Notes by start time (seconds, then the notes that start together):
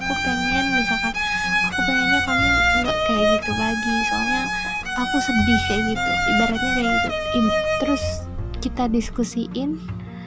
0.00 G5
1.14 G#5
1.72 F#5
2.27 F5
2.84 D#5
3.42 G#5
4.85 F#5
5.95 F5
6.54 F#5
6.83 F5
7.09 D#5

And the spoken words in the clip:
Aku pengen misalkan aku pengennya kamu nggak kayak gitu lagi. Soalnya aku sedih kayak gitu ibaratnya kayak gitu. Terus kita diskusiin